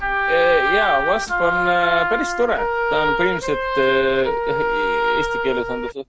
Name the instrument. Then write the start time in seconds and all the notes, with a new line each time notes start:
oboe
0.00 G4
1.28 F4
2.57 A#4
3.41 C5
4.24 A#4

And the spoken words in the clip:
ja Wasp on äh, päris tore, ta on põhimõtteliselt äh, jah, eesti keeles on ta see